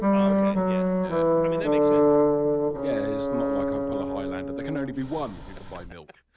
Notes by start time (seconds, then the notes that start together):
0.00 G3
0.54 F#3
1.08 E3
1.62 D3
2.74 C#3